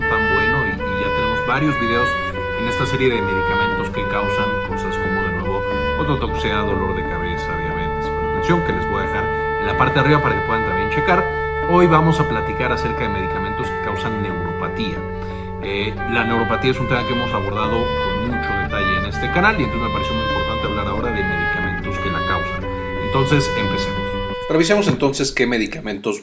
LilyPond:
\new Staff \with { instrumentName = "oboe" } { \time 4/4 \tempo 4 = 77 a'4 b'4 cis''4 b'4 | ais'4 b'4 a'4 b'4 | a'1~ | a'1~ |
a'1~ | a'8 g'4 c''4 b'4 g'8 | d''8 g'8 c''2 gis'4 | cis''4 b'2. | }